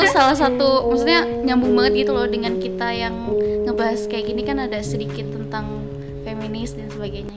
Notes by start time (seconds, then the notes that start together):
0.00 C#4
0.40 B3
0.81 A#3
1.62 G#3
2.42 F#3
3.25 G#3
4.84 C#3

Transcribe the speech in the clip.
salah satu, maksudnya nyambung banget gitu loh dengan kita yang ngebahas kayak gini kan ada sedikit tentang feminis dan sebagainya.